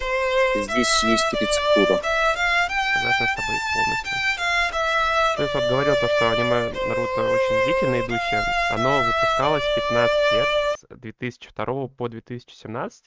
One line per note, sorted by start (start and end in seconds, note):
0.00 0.67 C5
0.67 1.33 E5
1.33 2.00 D5
2.03 2.36 E5
2.36 2.68 F5
2.68 3.36 G5
3.36 4.04 A5
4.04 4.37 G5
4.37 4.71 F5
4.72 5.36 E5
5.36 6.71 D5
6.74 8.08 C5
8.09 8.76 F5
8.76 9.41 E5
9.41 10.75 D5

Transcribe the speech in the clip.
здесь есть рецептура. Согласен с тобой полностью. Плюс вот говорил то, что аниме Наруто очень длительно идущее. Оно выпускалось 15 лет, с 2002 по 2017.